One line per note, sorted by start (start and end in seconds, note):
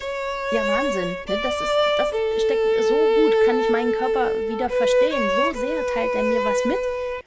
0.00 1.26 C#5
1.26 2.12 D5
2.12 4.67 A4
4.69 5.10 B4
5.10 5.53 C#5
5.54 7.21 B4